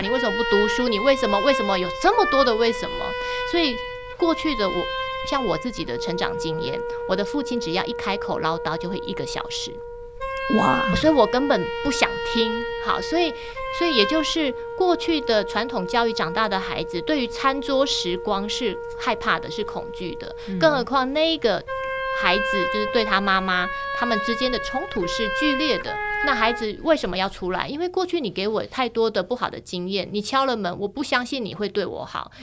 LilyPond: \new Staff \with { instrumentName = "oboe" } { \time 4/4 \tempo 4 = 72 ais'4 c''4. d''8 b'4~ | b'4 c''2 ais'4~ | ais'1~ | ais'16 c''4 ais'2~ ais'8.~ |
ais'16 c''4 ais'2~ ais'8.~ | ais'1~ | ais'2 c''2 | cis''2 c''4 gis'4 | }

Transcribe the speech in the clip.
你为什么不读书？你为什么为什么有这么多的为什么？所以过去的我。像我自己的成长经验，我的父亲只要一开口唠叨，就会一个小时，哇！所以我根本不想听。好，所以，所以也就是过去的传统教育长大的孩子，对于餐桌时光是害怕的，是恐惧的，更何况那个。孩子就是对他妈妈，他们之间的冲突是剧烈的。那孩子为什么要出来？因为过去你给我太多的不好的经验，你敲了门，我不相信你会对我好。